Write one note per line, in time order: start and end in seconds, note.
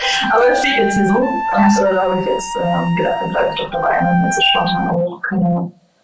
0.00 1.21 G5
1.21 1.83 A5
1.84 3.69 A#5
3.70 4.94 G5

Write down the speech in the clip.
Aber es steht jetzt hier so und äh, da habe ich jetzt äh, gedacht, dann bleibe ich doch dabei, wenn jetzt so spontan auch keine